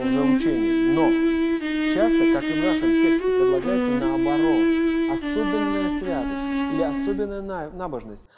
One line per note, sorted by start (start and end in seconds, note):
0.00 0.39 C4
0.39 1.60 E4
1.60 1.99 D#4
1.99 2.39 E4
2.41 2.81 D#4
2.81 3.19 E4
3.19 3.59 F#4
3.63 4.01 B3
4.01 5.21 E4
5.21 6.02 D4
6.05 7.26 C#4